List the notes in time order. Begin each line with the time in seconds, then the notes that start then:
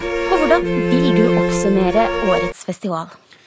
0.00 A#3 F4 A#4 C#5
0.61 F3 A4 C5
1.88 A#3 A#4 C#5